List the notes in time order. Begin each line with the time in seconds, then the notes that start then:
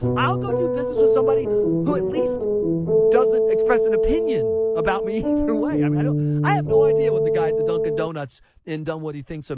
0.01 B2
0.47 B3
0.95 A3
1.44 G#3
1.63 E3
1.88 F#3
2.15 B3
2.39 G#3
2.62 E3
2.86 A3
5.22 D4
5.70 D3
6.68 A3